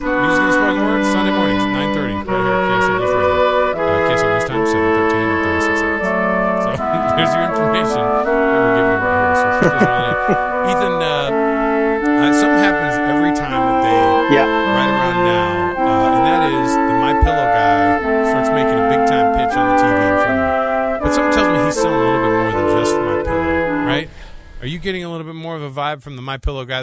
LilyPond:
<<
  \new Staff \with { instrumentName = "flute" } { \time 4/4 \tempo 4 = 80 b'2. cis''4 | d''4 e''4 cis''2 | d''4 e''4 cis''8 d''8 e''4 | d''2. e''4 |
fis''2 g''4 a''4~ | a''4 g''4 a''4 f''4 | e''4 f''4 g''8 d''8 e''4 | d''4 c''4 b'2 | }
  \new Staff \with { instrumentName = "oboe" } { \time 4/4 fis'4 b'2 ais'4 | b'4 gis'4 a'2~ | a'4 e'2 fis'4~ | fis'2. a'4~ |
a'2 c''2~ | c''4. ais'8 a'2~ | a'2 g'2 | gis'4 a'2 gis'4 | }
  \new Staff \with { instrumentName = "clarinet" } { \time 4/4 d'2. fis'4~ | fis'4 gis'4 e'2 | a4 b4 a8 b8 cis'4 | b2. cis'4 |
d'2 e'2 | f'4 e'2 d'4 | c'2 d'4 c'4 | d'4 e'4 f'4 e'8 d'8 | }
  \new Staff \with { instrumentName = "bassoon" } { \time 4/4 b4 g2 fis4 | b4 e4 a4 gis4 | fis4 gis4 a4 ais4 | b4 b,4 b4 a4 |
d'2 c'8 ais8 a8 g8 | f4 c'4 cis'4 d'4 | a2 b4 c'4 | b4 a4 d4 e4 | }
>>